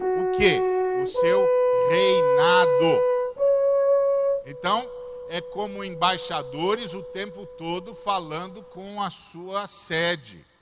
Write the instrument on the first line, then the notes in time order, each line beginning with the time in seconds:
horn
0.00 F#4
1.14 B4
3.36 C#5
4.43 B4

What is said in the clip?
O que? O seu reinado. Então, é como embaixadores o tempo todo falando com a sua sede,